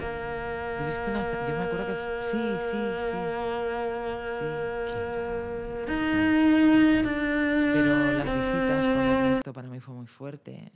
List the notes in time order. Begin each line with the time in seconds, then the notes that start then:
0.00 A#3
5.87 D#4
7.04 D4
8.26 C4